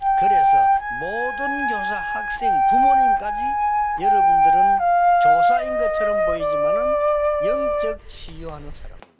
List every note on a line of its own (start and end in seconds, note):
0.00 0.78 G5
0.78 2.38 G#5
2.39 3.19 G5
3.19 3.99 G#5
4.00 4.79 G5
4.79 5.58 F5
5.58 6.38 D#5
6.38 7.98 D5